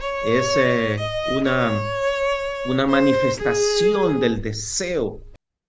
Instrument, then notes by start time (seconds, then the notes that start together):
violin
0.00 C#5
0.97 D#5
1.44 C#5
2.88 C5
3.38 G#4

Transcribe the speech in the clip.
Es eh, una, una manifestación del deseo